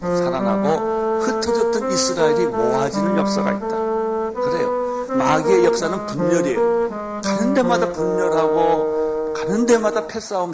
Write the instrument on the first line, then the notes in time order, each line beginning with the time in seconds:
bassoon
0.01 F3
0.38 G3
0.74 A3
1.45 A#3
1.80 C4
2.17 A#3
2.51 A3
2.92 G3
3.59 A3
4.34 B3
5.07 C4
5.42 A#3
5.78 G#3
6.16 F3
6.54 A#3
6.89 G#3
7.23 G3
7.61 F3
7.94 D#3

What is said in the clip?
살아나고 흩어졌던 이스라엘이 모아지는 역사가 있다. 그래요. 마귀의 역사는 분열이에요. 가는 데마다 분열하고 가는 데마다 패싸움